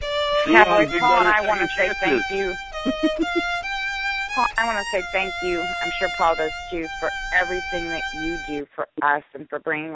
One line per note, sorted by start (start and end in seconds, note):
0.01 0.45 D5
0.45 0.88 D#5
0.88 1.33 F5
1.36 2.72 G5
2.72 3.17 D#5
3.21 3.62 F5
3.62 4.28 G5
4.28 4.51 G#5
4.56 4.97 A#5
4.97 6.79 F5
6.82 8.60 G5